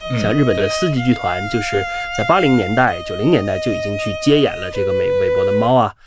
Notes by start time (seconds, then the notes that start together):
0.00 D#5
0.96 F5
2.88 D#5
4.74 B4